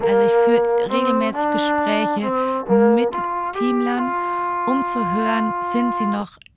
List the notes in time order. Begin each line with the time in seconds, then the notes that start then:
0.00 A#3
0.88 C4
1.33 D4
2.21 C4
2.67 A#3
3.12 F4
3.54 G4
3.97 F4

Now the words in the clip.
Also ich führe regelmäßig Gespräche mit Teamlern, um zu hören, sind sie noch